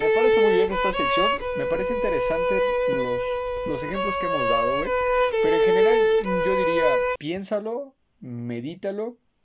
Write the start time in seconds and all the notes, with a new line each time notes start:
0.00 A4
0.70 B4
0.93 C#5
1.40 B4
3.93 C#5
4.85 B4
5.31 A4
6.24 B4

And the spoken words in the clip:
Me parece muy bien esta sección. Me parece interesante los, los ejemplos que hemos dado, güey. Pero en general, yo diría, piénsalo, medítalo.